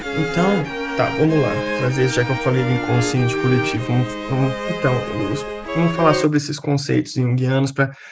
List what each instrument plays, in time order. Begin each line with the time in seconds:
0.00 cello C#4, viola C#4, violin G#4 F5
0.32 cello B3
0.64 cello A#3, violin A#4 G5
1.27 cello G#3, viola D#4, violin C5 G#5
1.88 cello A#3, violin A#4 G5
2.52 cello A#2, viola D4, violin F5
2.86 violin G#4
3.15 cello D#3, viola D#4, violin G4 G5
3.77 cello G#3, violin C5 D#5
4.41 viola G#4
5.63 cello E4, violin C#5
5.95 cello D#4, viola F#4, violin C5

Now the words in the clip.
Então, tá, vamos lá. Trazer, já que eu falei do inconsciente coletivo. Vamos, vamos então, os, vamos falar sobre esses conceitos junguianos para